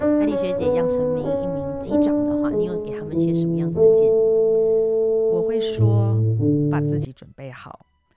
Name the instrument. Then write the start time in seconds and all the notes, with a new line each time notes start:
tuba
0.00 D4
0.29 C#4
0.61 B3
1.24 C#4
1.90 D4
2.51 G#3
3.12 E3
3.75 A3
5.77 A2
6.39 D3